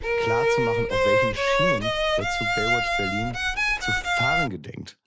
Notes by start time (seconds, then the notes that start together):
0.02 A#4
0.89 C5
1.35 C#5
1.81 D#5
2.21 F5
3.33 F#5
3.56 G#5
3.81 F#5
4.04 F5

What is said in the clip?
klar zu machen, auf welchen Schienen der Zug Baywatch Berlin zu fahren gedenkt.